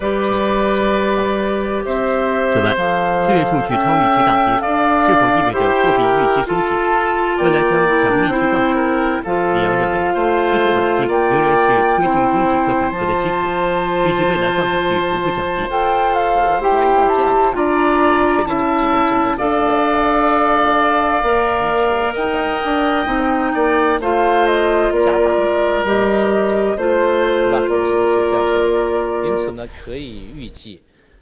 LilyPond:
<<
  \new Staff \with { instrumentName = "flute" } { \time 4/4 \tempo 4 = 65 d''2 e''4 f''4 | g''4 f''4 g''4 a''4 | g''2 f''2 | g''2 a''2~ |
a''4 g''8 f''8 g''8 a''8 ais''4 | a''4 f''2. | g''2 f''8 dis''8 d''4 | dis''4 c''4 d''2 | }
  \new Staff \with { instrumentName = "oboe" } { \time 4/4 b'2 c''2 | e''4 d''4 c''8 ais'8 a'4 | d''4 c''8 ais'8 a'4 c''4 | d''4 c''2.~ |
c''2. d''4 | e''4 d''2. | dis''4. d''8 c''4 ais'4~ | ais'4 c''4 ais'2 | }
  \new Staff \with { instrumentName = "clarinet" } { \time 4/4 g'2. a'4~ | a'2 g'4 f'4~ | f'8 e'16 d'16 e'4 f'2~ | f'4 e'4 f'2~ |
f'4 a'4 g'4 f'4 | e'4 a'2 ais'4~ | ais'4 dis'4 f'2 | g'4 f'2. | }
  \new Staff \with { instrumentName = "bassoon" } { \time 4/4 g2 c'4 f4 | cis'4 d'4 e'4 f'4 | ais4 c'4 f4 a4 | ais4 c'4 f2~ |
f4 f'4 e'4 d'4 | cis'4 d'2 ais4 | dis'8 d'8 c'8 ais8 a4 ais8 gis8 | g4 a4 ais2 | }
>>